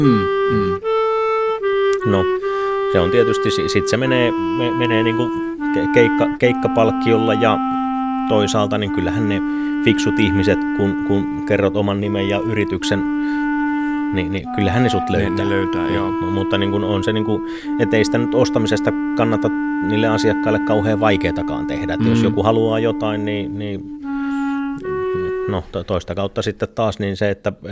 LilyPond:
\new Staff \with { instrumentName = "clarinet" } { \time 4/4 \tempo 4 = 75 g'4 a'4 g'8 fis'8 g'4~ | g'4 e'2 d'4 | c'2. d'4~ | d'2. e'4 |
d'2 b4 e'4~ | e'2 d'2~ | d'1~ | d'2 cis'4 fis'4 | }